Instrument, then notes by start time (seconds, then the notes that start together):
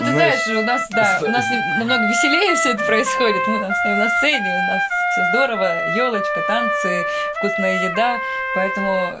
trumpet
0.00 E5
0.92 F5
1.24 G5
1.86 F5
2.46 E5
2.77 D5
3.05 C5
3.68 F5
4.31 G5
4.89 F5
5.53 E5
6.12 D5
7.34 E5
7.94 C5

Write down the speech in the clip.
ты Знаешь, у нас, да, у нас намного веселее все это происходит. Мы стоим на сцене, у нас все здорово, елочка, танцы, вкусная еда. Поэтому